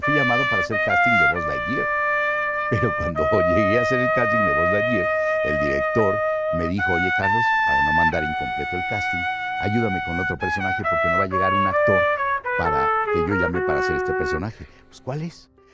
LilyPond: \new Staff \with { instrumentName = "trumpet" } { \time 4/4 \tempo 4 = 133 d''4. dis''8 f''4 d''4~ | d''2. dis''4~ | dis''1~ | dis''2. fis''4 |
a''2 fis''2~ | fis''2. gis''8 fis''8 | e''4 cis''4 d''4 cis''8 b'8 | a'4 gis'8 ais'8 fis'2 | }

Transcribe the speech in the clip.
fui llamado para hacer casting de Buzz Lightyear. Pero cuando llegué a hacer el casting de Buzz Lightyear, el director me dijo, oye Carlos, para no mandar incompleto el casting, ayúdame con otro personaje porque no va a llegar un actor para que yo llame para hacer este personaje. Pues ¿cuál es?